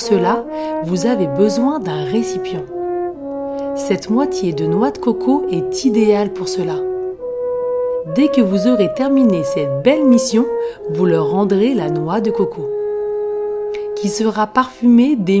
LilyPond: \new Staff \with { instrumentName = "horn" } { \time 4/4 \tempo 4 = 134 ais4 dis'4 cis'2 | fis'2 f'4 cis'4~ | cis'4 fis'4 gis'4 fis'4~ | fis'4 gis'4 fis'2 |
b'2 cis''4 dis''4 | cis''2 c''4 ais'4 | gis'4. fis'8 f'4 ais'4 | gis'1 | }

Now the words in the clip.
cela, vous avez besoin d'un récipient. Cette moitié de noix de coco est idéale pour cela. Dès que vous aurez terminé cette belle mission, vous leur rendrez la noix de coco sera parfumé des